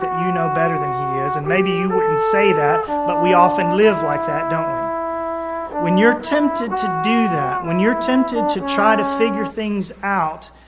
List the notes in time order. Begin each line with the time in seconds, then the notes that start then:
0.00 F#4
1.44 G4
1.90 A4
2.86 D4
3.80 E4
5.71 D4
6.19 E4
6.70 F#4
7.63 E4
8.33 D4
8.58 C#4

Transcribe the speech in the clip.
that you know better than He is, and maybe you wouldn't say that, but we often live like that, don't we? When you're tempted to do that, when you're tempted to try to figure things out